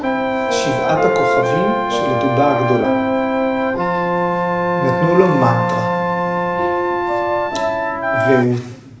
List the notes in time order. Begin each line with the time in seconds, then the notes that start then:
0.00 C4 E4 C5 G5
0.47 A#3
0.94 A3 F4 F5
1.43 G5
1.88 A#3 D5
2.80 C4 E4 C5
3.76 F3 F4 A5
6.58 F4
7.07 D5
7.51 C#4 E4 E5
8.01 G5